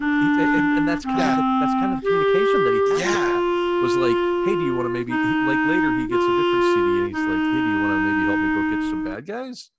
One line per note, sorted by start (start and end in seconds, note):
0.00 1.01 D4
1.03 2.02 C4
2.02 3.02 G4
3.02 5.05 F4
5.08 6.08 D#4
6.08 7.10 F4
7.10 9.13 D#4